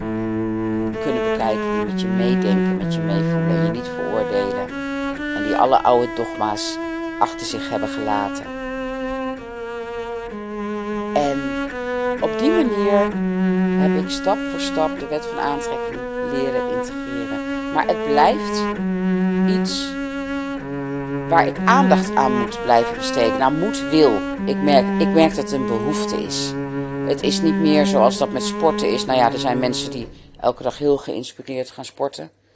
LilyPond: \new Staff \with { instrumentName = "cello" } { \time 4/4 \tempo 4 = 64 a,4 a8 gis8 fis4 e4 | b4 cis'8 d'8 e'2 | cis'4 c'4 ais4 gis4 | cis'8 b8 a8 gis8 fis4 cis'4 |
ais4 b4 cis'4 a8 gis8 | fis4 cis'4 cis4 fis8 gis8 | ais8 c'8 cis'4 g4 gis4 | cis4 g4 gis4 cis4 | }